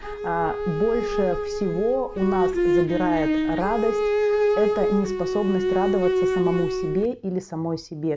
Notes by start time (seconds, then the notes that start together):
0.02 G#4
2.17 F#4
2.53 F4
2.88 D#4
3.60 G#4
5.04 F#4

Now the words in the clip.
а, больше всего у нас забирает радость это неспособность радоваться самому себе или самой себе.